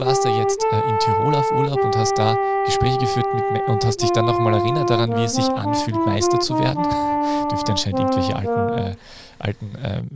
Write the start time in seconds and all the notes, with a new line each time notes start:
0.00 G4
0.57 A4
1.70 G4
3.95 F4
5.05 A#3
5.32 C4
5.60 D4
5.89 E4
6.17 F4
6.46 D#4
6.72 D4
7.88 C4
8.39 A#3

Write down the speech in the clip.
warst da jetzt äh, in Tirol auf Urlaub und hast da Gespräche geführt mit und hast dich dann nochmal erinnert daran, wie es sich anfühlt, Meister zu werden. Dürfte anscheinend irgendwelche alten, äh, alten äh,